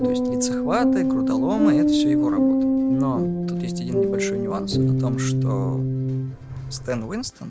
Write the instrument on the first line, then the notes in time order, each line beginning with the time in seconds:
tuba
0.00 B3
0.78 C4
1.56 D4
2.35 C4
3.14 F3
3.92 G3
4.72 C3